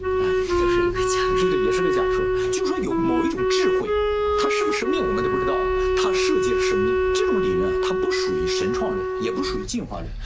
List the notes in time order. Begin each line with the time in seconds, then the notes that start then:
0.00 F#4
0.46 F4
0.92 F#4
2.86 E4
3.34 F#4
3.83 G#4
4.81 F#4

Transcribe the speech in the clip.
哎，就是一个假说。对对，也是个假说，就是说有某一种智慧。它是不是生命，我们都不知道。它设计了生命这种理论啊，它不属于神创论，也不属于进化论，